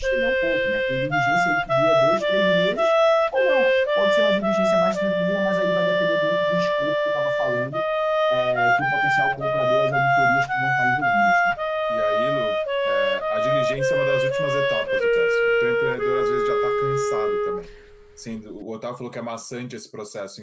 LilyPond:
\new Staff \with { instrumentName = "clarinet" } { \time 4/4 \tempo 4 = 109 c''2 f''4 e''4 | d''4 e''4 c''4 d''4 | e''4 d''2.~ | d''2 dis''4. f''8 |
g''4 dis''4 f''4 fis''4 | f''4 dis''2 cis''4 | dis''4 c''4 cis''4 c''16 ais'8.~ | ais'4 gis'2. | }